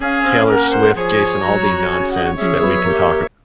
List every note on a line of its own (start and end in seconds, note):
0.00 0.22 C#4
0.00 0.93 C#4
0.00 0.46 G#4
0.00 0.49 F5
0.22 0.46 C4
0.47 0.95 A#3
0.47 0.70 A#4
0.47 0.95 F#5
0.70 0.94 C5
0.93 1.42 F3
0.93 1.40 G#4
0.93 2.13 C#5
0.93 1.40 G#5
1.40 1.90 F#3
1.40 2.35 F#4
1.40 1.87 A#5
1.90 2.36 C#3
1.90 2.10 G#5
2.10 2.24 D#5
2.10 2.33 F#5
2.24 3.27 C#5
2.36 2.60 C#4
2.36 2.83 G#4
2.36 3.27 E5
2.60 2.82 B3
2.82 3.27 A#3
2.82 3.27 G4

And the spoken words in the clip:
Taylor Swift, Jason Aldean nonsense that we Mhm. can talk about.